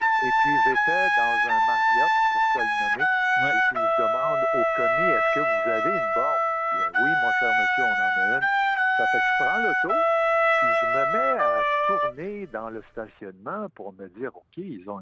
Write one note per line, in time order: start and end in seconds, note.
0.00 0.74 A5
0.74 1.49 G#5
1.49 2.58 A5
2.58 2.96 G#5
2.99 3.74 F#5
3.74 6.93 E5
6.93 8.41 F#5
8.41 8.76 G5
8.76 9.88 F#5
9.88 11.38 E5
11.38 12.13 D5